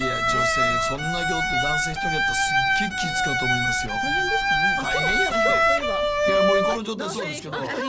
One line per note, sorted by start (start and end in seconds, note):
0.00 0.97 E5
0.98 1.94 F#5
1.95 2.90 G5
2.90 3.87 F#5
3.88 4.83 G5
4.83 5.30 F#5
5.30 5.79 E5
5.81 6.77 D5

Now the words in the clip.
いや女性そんな業って男性一人やったらすっげえ気使うと思いますよ。大変ですかね。大変やって。今日そういえば。いやもうこの状態そうですけど。